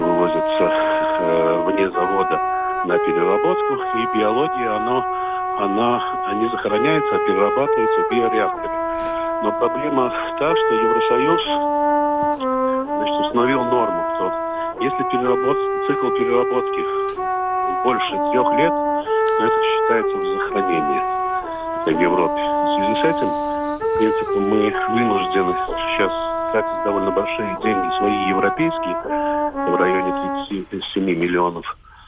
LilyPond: \new Staff \with { instrumentName = "trombone" } { \time 4/4 \tempo 4 = 63 dis'2 fis'4 gis'4 | fis'2. gis'4 | a'8 fis'8 e'2 a'4 | d'4 c'8 d'8 e'4. fis'8 |
g'2 fis'4 d'4 | a'4 g'8 fis'4 e'8 d'4~ | d'4 a'8 g'8 fis'4 e'4~ | e'4 fis'4 e'8 d'8 cis'4 | }